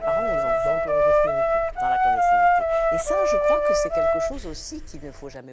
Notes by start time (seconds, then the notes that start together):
0.00 E5
0.87 D5
1.27 E5
1.75 F#5
2.16 F5
2.60 E5
3.05 D5
3.89 E5